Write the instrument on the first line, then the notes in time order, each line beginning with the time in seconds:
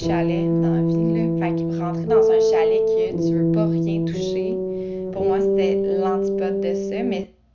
tuba
0.00 E3
2.06 A3
3.12 E3
4.12 F#3
5.19 G3